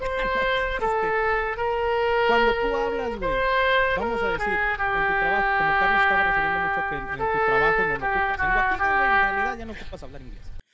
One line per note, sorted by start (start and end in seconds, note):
0.00 0.80 C5
0.80 1.57 A4
1.57 3.17 A#4
3.21 3.99 C5
3.99 4.38 A#4
4.38 4.77 G#4
4.77 7.17 G4
7.19 7.99 A4
8.00 8.37 G4
8.37 8.77 F#4
8.78 9.58 G4